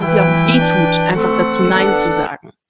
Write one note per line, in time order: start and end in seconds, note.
0.00 1.14 E3
0.00 0.58 E4
0.00 1.14 B4
0.00 1.13 G5
0.58 1.15 D4
1.13 1.72 A3
1.13 1.73 C4
1.13 2.27 A4
1.13 2.27 F#5
1.72 2.27 B3
1.72 2.27 D4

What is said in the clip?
es ja auch weh tut, einfach dazu ja. Nein zu sagen.